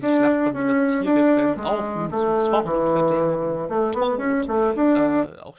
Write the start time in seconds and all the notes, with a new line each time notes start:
0.02 D4
0.53 C#4
1.04 D4
1.56 G#3
2.11 A3
2.65 E3
3.68 A3
3.93 B3
4.17 C#4
4.47 A3
4.75 D4